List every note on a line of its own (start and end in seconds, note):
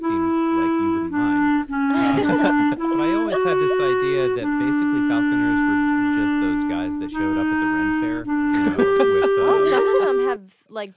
0.00 1.09 E4
1.09 1.64 D4
1.68 2.21 C#4
2.21 2.75 D4
2.76 3.30 E4
3.30 4.39 F#4
4.39 7.11 D4
7.11 8.20 D#4
8.24 8.75 D4
8.75 10.36 G4